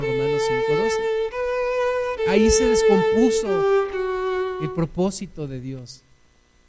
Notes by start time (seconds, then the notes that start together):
0.00 A4
1.31 B4
2.17 A4
3.45 G4
3.92 F#4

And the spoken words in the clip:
Romanos 5.12. Ahí se descompuso el propósito de Dios.